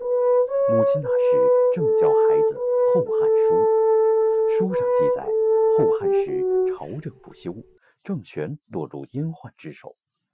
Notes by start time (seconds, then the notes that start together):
0.00 B4
0.47 C#5
1.03 B4
1.77 A4
2.55 B4
3.06 A4
4.69 B4
5.23 A4
6.00 G4
6.27 F#4